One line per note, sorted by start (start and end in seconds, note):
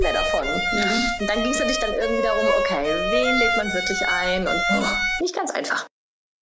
0.01 0.42 D#5
0.42 1.19 F5
1.19 1.99 D#5
2.01 2.81 C#5
2.84 3.23 D#5
3.23 3.62 F5
3.62 4.43 F#5
4.46 4.80 F5
4.80 5.21 F#5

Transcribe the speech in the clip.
mehr davon. Mhm. Und dann ging es natürlich dann irgendwie darum, okay, wen lädt man wirklich ein? Und oh, nicht ganz einfach.